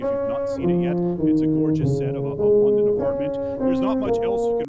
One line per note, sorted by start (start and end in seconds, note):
0.01 0.61 C#4
0.62 1.18 F3
1.18 1.78 D#3
1.82 2.37 C#3
2.37 2.97 G#3
2.98 3.58 C#4
3.60 4.05 C4
4.06 4.65 A#3